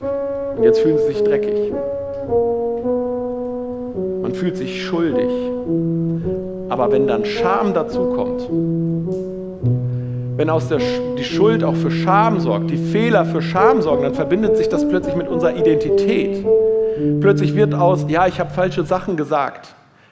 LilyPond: \new Staff \with { instrumentName = "tuba" } { \time 4/4 \tempo 4 = 106 cis'4 a4 gis4 cis'4 | ais4 b2 fis4~ | fis4 b4 e4 fis4 | gis4 ais4 b4 e4 |
fis4 b,2 b4 | e1 | a8 b8 cis'8 a8 d'8 cis'8 b8 a8 | g4 a4 d2 | }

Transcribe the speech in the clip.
Und jetzt fühlen sie sich dreckig. Man fühlt sich schuldig. Aber wenn dann Scham dazukommt, wenn aus der die Schuld auch für Scham sorgt, die Fehler für Scham sorgen, dann verbindet sich das plötzlich mit unserer Identität. Plötzlich wird aus, ja, ich habe falsche Sachen gesagt.